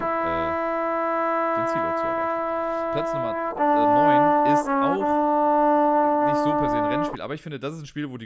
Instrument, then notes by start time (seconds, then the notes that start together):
trombone
0.00 E4
3.58 D4
4.65 C#4
4.98 D4